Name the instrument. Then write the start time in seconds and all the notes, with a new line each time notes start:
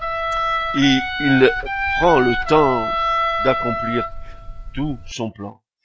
oboe
0.00 E5
0.80 F#5
1.65 G5
2.06 F#5
2.45 E5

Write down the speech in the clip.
Et il prend le temps d'accomplir tout son plan.